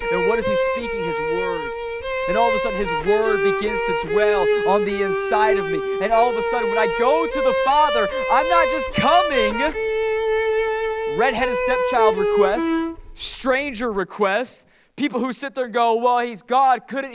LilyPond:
\new Staff \with { instrumentName = "violin" } { \time 4/4 \tempo 4 = 148 ais'4 c''4 ais'2~ | ais'4 c''2 ais'8 gis'8 | g'4 ais'4 gis'2 | g'2. ais'4~ |
ais'2 c''4 d''4 | c''2 d''4 c''8 ais'8 | a'1 | b'4. a'8 gis'4 e'4 | }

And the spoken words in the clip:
And what is he speaking? His word. And all of a sudden, his word begins to dwell on the inside of me. And all of a sudden, when I go to the Father, I'm not just coming redheaded stepchild request, stranger request, people who sit there and go, well, he's God, couldn't